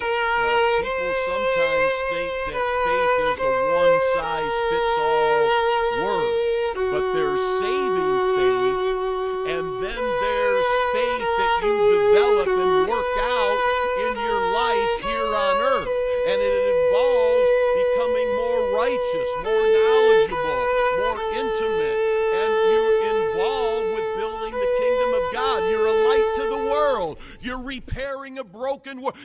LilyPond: \new Staff \with { instrumentName = "violin" } { \time 4/4 \tempo 4 = 71 ais'4 c''2 b'4 | c''4 ais'2. | fis'2.~ fis'8. b'16~ | b'4~ b'16 ais'8 gis'4 fis'8 b'8.~ |
b'8. ais'4 cis''4 b'4~ b'16~ | b'2. a'4 | b'4 a'2.~ | a'4 b'4 a'2 | }